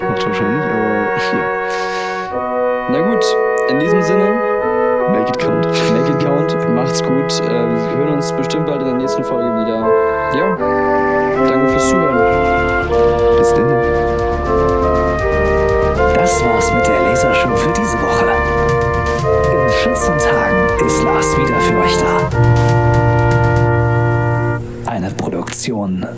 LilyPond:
<<
  \new Staff \with { instrumentName = "trumpet" } { \time 4/4 \tempo 4 = 78 cis''2. dis''4~ | dis''2. e''4~ | e''1~ | e''8. c''4 d''4 e''4 f''16~ |
f''8. d''2~ d''8 dis''8.~ | dis''8. f''2 d''4~ d''16~ | d''4 dis''4 d''4 c''4~ | c''4 ais'2. | }
  \new Staff \with { instrumentName = "horn" } { \time 4/4 ais'2. b'4~ | b'1~ | b'1~ | b'8. a'4 g'2 f'16~ |
f'2.~ f'8. ais'16~ | ais'8. c''8 ais'8 c''4 ais'4~ ais'16~ | ais'4 c''4 ais'2 | a'4 f'2. | }
  \new Staff \with { instrumentName = "trombone" } { \time 4/4 fis'1~ | fis'4 gis'4 a'8 fis'8 gis'4~ | gis'2.~ gis'8. e'16~ | e'4.~ e'16 d'4 c'4~ c'16~ |
c'8. ais2 c'4 g'16~ | g'8. f'2.~ f'16~ | f'2. g'4 | f'8 dis'8 d'2. | }
  \new Staff \with { instrumentName = "tuba" } { \time 4/4 fis2. b4 | a4 gis4 b4 e4~ | e2.~ e8. gis16~ | gis8. a4 b4 c'4 a16~ |
a8. ais2 a4 g16~ | g8. a2 ais4~ ais16~ | ais4 a4 ais4 dis4 | f4 ais,2. | }
>>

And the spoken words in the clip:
gemacht wahrscheinlich, aber ja, Na gut, in diesem Sinne, make it count. make it count, macht's gut. Äh, wir hören uns bestimmt bald in der nächsten Folge wieder. Ja, danke fürs Zuhören. Bis dann. Das war's mit der Lasershow für diese Woche. In 14 Tagen ist Lars wieder für euch da. Eine Produktion